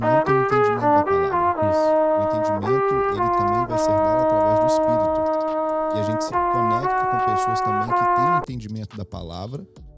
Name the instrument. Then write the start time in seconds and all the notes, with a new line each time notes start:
trombone
0.02 D#4
0.25 G4
0.50 G#4
0.80 D4
1.06 G4
1.31 F4
1.56 D#4
2.66 G4
3.17 F4
3.69 D#4
6.32 F4
6.82 F#4
7.89 F4